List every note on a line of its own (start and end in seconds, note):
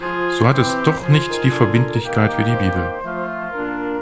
0.00 0.50 F3
0.00 0.49 F4
0.00 0.49 G#4
0.00 1.49 C5
0.50 0.99 E3
0.50 1.01 C4
0.50 1.01 G4
0.99 1.24 F3
0.99 2.02 F4
0.99 2.02 G#4
1.27 1.48 D#3
1.48 1.99 D3
1.48 2.50 A#4
2.02 3.03 D#3
2.02 3.02 A#3
2.02 3.04 G4
2.52 3.51 C5
3.02 3.53 F3
3.02 3.53 A3
3.02 4.01 F4
3.51 4.01 A#2
3.51 4.01 D4
3.51 4.01 A#4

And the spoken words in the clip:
so hat es doch nicht die Verbindlichkeit wie die Bibel.